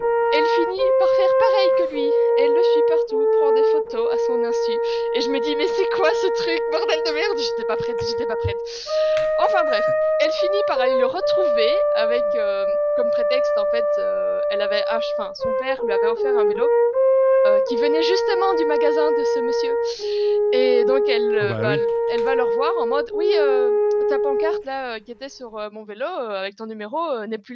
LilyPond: \new Staff \with { instrumentName = "horn" } { \time 4/4 \tempo 4 = 78 ais'4 c''4. ais'4. | a'4 ais'2.~ | ais'2.~ ais'8 dis''8~ | dis''4. d''8 c''8 d''4.~ |
d''1 | c''8 ais'8 gis'8 ais'8 c''4 ais'4~ | ais'2 gis'2 | ais'2 gis'2 | }